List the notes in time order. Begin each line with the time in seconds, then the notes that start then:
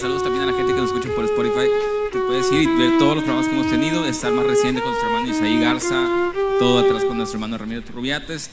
0.00 F#4
1.06 G#4
2.11 F#4
2.64 E4
3.15 D#4
4.23 G#4
4.74 A#4
5.27 D#4
5.82 F4
6.33 G4